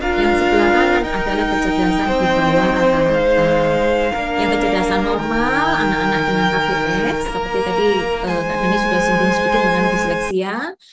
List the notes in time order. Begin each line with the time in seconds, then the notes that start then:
0.00 D4 F4 A#4 F5
1.01 D#4 G5
2.06 C4 C5
3.07 G#3 F5
4.11 A#3 D4 A#4
5.17 D#3 D#4 G5
7.25 A#3 A#5
8.27 G#3 C5 G#5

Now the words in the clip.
yang sebelah kanan adalah kecerdasan di bawah rata-rata. Yang kecerdasan normal, anak-anak dengan KBS, seperti tadi eh, Kak Dani sudah singgung sedikit mengenai disleksia.